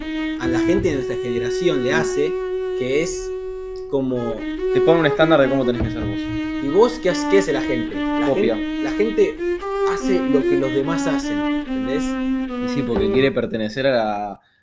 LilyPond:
\new Staff \with { instrumentName = "viola" } { \time 4/4 \tempo 4 = 144 dis'4 e'4 fis'2~ | fis'1~ | fis'2 gis'8 dis'8 fis'4 | gis'8 e'8 cis'8 fis'16 e'16 dis'2~ |
dis'4 d'4 dis'4 d'4 | dis'2~ dis'8 f'8 g'4 | c'4 f'8 dis'8 cis'4 d'4 | c'2 b4 g4 | }